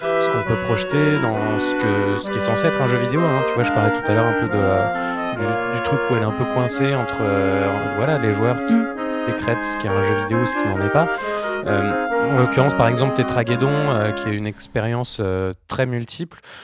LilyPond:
<<
  \new Staff \with { instrumentName = "clarinet" } { \time 4/4 \tempo 4 = 134 e''4 cis''2 b'4~ | b'4 d''2 dis''4 | f''4 g''4 f''4. dis''8 | cis''2 dis''4 f''4~ |
f''1 | dis''4 gis''4 g''4 gis''4 | g''8 f''8 dis''4 f''2 | dis''2 cis''2 | }
  \new Staff \with { instrumentName = "trumpet" } { \time 4/4 b'2 ais'4 fis'4~ | fis'4 b'2 c''4 | ais'2. a'4 | f'2 gis'2~ |
gis'1~ | gis'4 c''4 cis''4 c''4 | ais'4 c''8 ais'8 gis'4 ais'4~ | ais'4 gis'8 fis'8 f'2 | }
  \new Staff \with { instrumentName = "clarinet" } { \time 4/4 g'4 fis'4. e'8 d'4~ | d'4 g'2. | d'4 dis'8 d'8 c'8 ais8 c'4 | ais2 c'4 cis'4~ |
cis'1 | dis'2 ais'4 dis'8 f'8 | g'4 gis'8 fis'8 f'8 dis'8 cis'4~ | cis'4 c'4 gis2 | }
  \new Staff \with { instrumentName = "bassoon" } { \time 4/4 e4 fis4 fis,4 b,4 | b4 g2 c'8 ais8 | gis8 ais8 dis4 f2 | ais,4 ais4 gis4 cis'4 |
cis2. cis'4 | c'4 gis4 ais4 c'8 d'8 | dis'4 gis4 cis'8 c'8 ais8 gis8 | fis4 gis4 cis2 | }
>>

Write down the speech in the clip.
ce qu'on peut projeter dans ce, que, ce qui est censé être un jeu vidéo. hein. Tu vois, je parlais tout à l'heure un peu de, euh, du, du truc où elle est un peu coincée entre euh, voilà, les joueurs qui Mm. décrètent ce qui est un jeu vidéo, ce qui n'en est pas. Euh, en l'occurrence, par exemple, Tetrageddon, euh, qui est une expérience euh, très multiple.